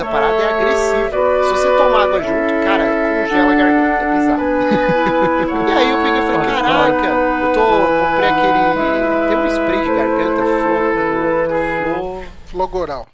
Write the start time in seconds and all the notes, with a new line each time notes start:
0.00 A3 A4 C#5 E5
0.57 G4
1.10 B3 F#4 B4 D5
2.18 C#4 E4 A4 E5
3.28 D4 F#5
4.37 B3 B4 G#5
4.93 E4
5.47 A3 C#5 F#5
6.53 B3 D#4 B4
7.64 E3 E4 G#5
8.19 D#4 F#5
8.74 G#3 E4 E5
9.83 A3 C5
10.40 A4
10.93 E3 B4
11.49 G#4